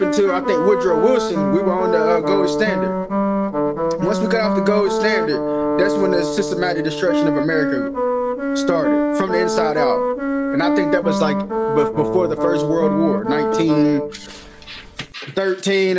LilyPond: \new Staff \with { instrumentName = "bassoon" } { \time 4/4 \tempo 4 = 136 d'8 cis'8 b4 a4 g4 | a4 d4 fis4 g4 | d8 e8 fis4 g4 a4 | d1 |
d'4 cis'4 b4 cis'4 | d'4 a4 b4 cis'4 | d'4 g4 a4 a,4 | d4 g4 a4 d4 | }